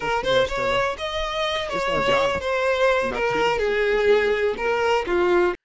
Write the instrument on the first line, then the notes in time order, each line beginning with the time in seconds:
violin
0.00 A#4
0.23 C5
0.48 C#5
0.97 D#5
1.69 C#5
2.40 C5
3.13 A#4
3.58 G#4
4.57 A#4
5.06 F4